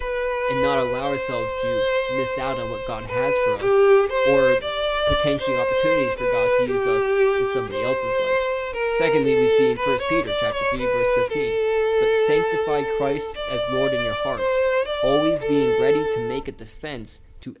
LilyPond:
\new Staff \with { instrumentName = "violin" } { \time 4/4 \tempo 4 = 117 b'2 c''2~ | c''2 b'4 g'4 | c''4 d''4. c''4. | b'4 g'2 c''4~ |
c''4 ais'4 a'4 b'8 cis''8 | d''8 cis''8 b'4 a'2~ | a'2 d''2 | c''4 d''4 a'2 | }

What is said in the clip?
and not allow ourselves to miss out on what God has for us or potentially opportunities for God to use us in somebody else's life. Secondly, we see in 1 Peter chapter 3 verse 15, but sanctify Christ as Lord in your hearts, always being ready to make a defense to